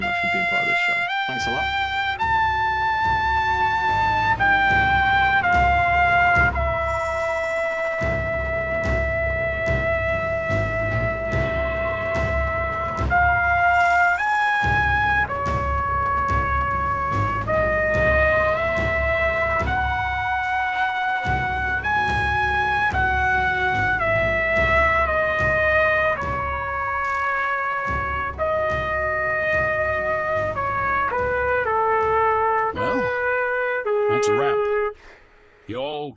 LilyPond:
\new Staff \with { instrumentName = "trumpet" } { \time 4/4 \tempo 4 = 55 f''4 g''4 a''2 | g''4 f''4 e''2~ | e''1 | f''4 gis''4 cis''2 |
dis''4 e''4 fis''2 | gis''4 fis''4 e''4 dis''4 | cis''2 dis''2 | cis''8 b'8 a'4 b'4 gis'4 | }